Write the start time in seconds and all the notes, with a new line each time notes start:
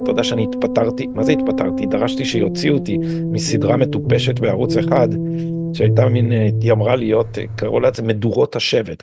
0.00 B3
1.15 C4
2.32 F3
2.88 E3
3.46 D3
4.05 B2
4.63 E3
5.80 A2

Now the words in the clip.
אתה יודע שאני התפטרתי מה זה התפטרתי? דרשתי שיוציאו אותי מסדרה מטופשת בערוץ אחד. שהייתה מין היא אמרה להיות קראו לה את זה מדורות השבט.